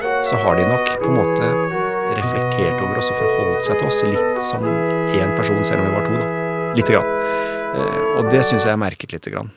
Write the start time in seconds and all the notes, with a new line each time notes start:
0.00 A#3 F#4 C#5 F#5
0.26 E5
0.49 B3 D#5
0.74 B4
0.99 E3 G#4 C#5
1.69 F#3 F#4 A#4
2.20 B2 B4 D#5
2.68 B3
3.17 A3
3.64 G#3 G#4
4.13 B3 A4
4.35 F#4
4.60 E3 G#4 E5
6.78 G#3 E4 B4
7.74 A3 A4 C#5
8.20 F#3 F#4 D5